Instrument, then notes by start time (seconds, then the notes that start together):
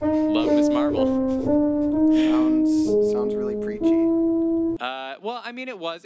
tuba
0.01 D#4
0.45 D4
0.96 C4
1.45 D4
1.92 D#4
2.85 G#3
3.81 E4